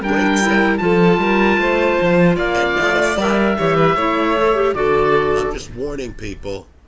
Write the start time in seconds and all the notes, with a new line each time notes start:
0.00 G3 D4 A#4 G5
0.40 E4
0.77 F3 F4 A4 A5
1.17 G3 A#4
1.58 A3 C5
2.01 F3
2.36 A#3 D5 F5
2.81 A3
3.17 G3 A#4 E5
3.58 E3 G4 C#5
3.76 B4
3.95 A3 E4 C#5
4.37 A4
4.54 G4
4.74 D3 F#4 A4 D5